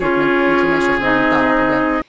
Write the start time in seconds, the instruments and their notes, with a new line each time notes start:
0.00 bassoon C#4, clarinet F4, oboe G#4, flute C#5
0.99 bassoon C4, clarinet D#4, flute D#5